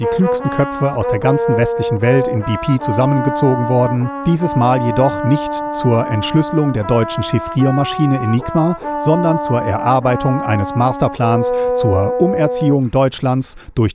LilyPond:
\new Staff \with { instrumentName = "trombone" } { \time 4/4 \tempo 4 = 150 ais8 b8 cis'4. b8 ais4~ | ais4 b4 e'4 d'4~ | d'2 cis'4 d'4~ | d'1~ |
d'4 e'2 fis'4~ | fis'4 e'4 d'2~ | d'4 cis'2. | b1 | }